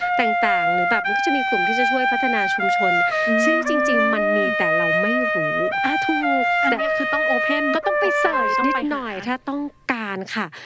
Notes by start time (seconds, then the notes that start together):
0.00 F5
1.04 G5
2.59 F5
3.11 D#5
3.64 D5
4.15 D#5
5.71 G5
6.22 F5
6.77 D#5
7.83 D5
8.32 C5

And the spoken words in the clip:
ต่างๆ หรือแบบมันก็จะมีกลุ่มที่จะช่วยพัฒนาชุมชน ซึ่งจริง ๆ มันมีแต่เราไม่รู้อะถูกอันแต่เนี้ยคือต้อง open ก็ต้องไป search นิดหน่อยถ้าต้อง การค่ะ